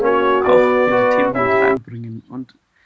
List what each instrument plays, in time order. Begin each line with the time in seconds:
0.00 tuba A#3, trombone C#4, horn F#4, trumpet C#5
0.43 tuba B3, trombone B3, trumpet D5
0.89 trombone F#4, horn B4
1.32 tuba C#4, trombone E4, horn G4, trumpet E5